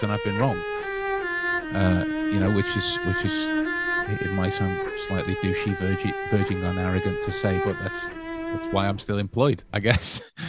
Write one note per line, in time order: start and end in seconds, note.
0.00 0.41 A#4
0.42 0.82 G#4
0.82 1.21 G4
1.21 1.61 F4
1.61 2.42 D#4
2.46 3.24 F4
3.24 3.64 D#4
3.65 4.05 F4
4.05 4.86 G4
4.88 5.67 G#4
5.67 6.48 G4
6.49 7.29 G#4
7.29 7.70 G4
7.70 8.11 F4
8.12 8.93 E4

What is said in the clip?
than I've been wrong. Uh, you know, which is which is it might sound slightly douchey, verging, verging on arrogant to say, but that's that's why I'm still employed, I guess.